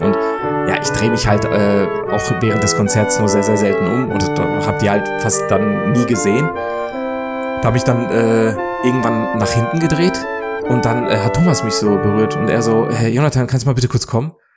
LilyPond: <<
  \new Staff \with { instrumentName = "trumpet" } { \time 4/4 \tempo 4 = 147 a'2 b'4 cis''4~ | cis''4 dis''4 e''4 fis''4 | e''2 fis''2 | g''4 d''2 f''4 |
g''1~ | g''4 a''2 g''4~ | g''4 a''8 g''8 fis''4 e''4~ | e''4 d''2. | }
  \new Staff \with { instrumentName = "horn" } { \time 4/4 e'4 fis'4 gis'4 a'4~ | a'2 gis'4 b'4~ | b'4 a'2. | ais'2. a'4 |
d''4 c''2.~ | c''2 d''2 | c''8 ais'8 a'2 b'4 | a'1 | }
  \new Staff \with { instrumentName = "trombone" } { \time 4/4 cis'4 d'2 e'4~ | e'4 fis'4 b4 d'4~ | d'4 cis'4 d'2~ | d'4 g'2 f'4~ |
f'4 e'2.~ | e'4 f'2. | e'2 d'2 | cis'4 fis'2. | }
  \new Staff \with { instrumentName = "tuba" } { \time 4/4 a4 d4 cis8 b,8 a,4 | gis4 fis4 e4 b4 | g4 a4 d2 | g4. a8 ais8 c'8 d'8 c'8 |
ais4 c'2.~ | c'4 f'8 e'8 d'8 c'8 ais4 | c'4 cis'4 d'4 g4 | a4 d2. | }
>>